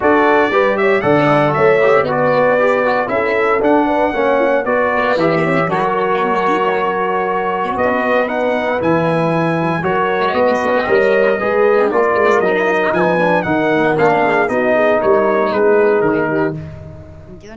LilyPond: <<
  \new Staff \with { instrumentName = "trumpet" } { \time 4/4 \tempo 4 = 116 d''4. e''8 fis''4 e''4 | d''2 e''4 fis''4~ | fis''4 d''4 e''4 cis''4~ | cis''2. dis''4 |
fis''4 gis''2 cis''4 | dis''2. d''4 | dis''4 gis''4 fis''4 f''4 | dis''4 cis''4 b'4 ais'4 | }
  \new Staff \with { instrumentName = "horn" } { \time 4/4 a'4 b'8 cis''8 d''4 cis''4 | b'2 a'4. b'8 | cis''4 b'4. cis''8 ais'4~ | ais'2. b'4~ |
b'2. ais'4 | b'4 cis''4 b'4 ais'4~ | ais'4 b'4 ais'4. gis'8 | fis'8 gis'8 ais'4 gis'4. g'8 | }
  \new Staff \with { instrumentName = "trombone" } { \time 4/4 fis'4 g'4 a'4. g'8 | fis'4 g'8 fis'8 e'4 d'4 | cis'4 fis'4 g'4 fis'4~ | fis'1 |
dis'4 e'2 fis'4~ | fis'4 ais'4 gis'4 f'4 | dis'4. d'8 dis'4 d'4 | dis'1 | }
  \new Staff \with { instrumentName = "tuba" } { \time 4/4 d'4 g4 d4 a4 | b2 cis'4 d'4 | ais4 b4 e4 fis4~ | fis2. b4~ |
b4 e2 fis4 | b4 g4 gis4 ais8 gis8 | fis4 f4 dis4 ais4 | b4 g4 gis4 dis4 | }
>>